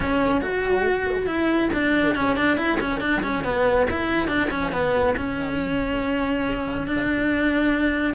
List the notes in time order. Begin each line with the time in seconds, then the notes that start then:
0.00 C#4
0.41 F#4
1.26 E4
1.73 D4
2.15 C#4
2.36 D4
2.57 E4
2.80 C#4
3.00 D4
3.22 C#4
3.43 B3
3.90 E4
4.27 D4
4.50 C#4
4.72 B3
5.16 C#4
6.87 D4